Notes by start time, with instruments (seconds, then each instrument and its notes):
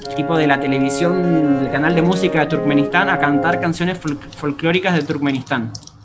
0.00 cello C#3, horn C#4 G#4, flute F5
1.24 cello C#4
1.44 cello C4
1.67 cello A#3, horn A#4
1.89 cello G#3
2.05 cello F#3, flute D#5
2.26 cello D#3
2.49 cello G#3, horn C4 G#4
2.88 cello C#3, horn C#4, flute F5
3.28 horn C4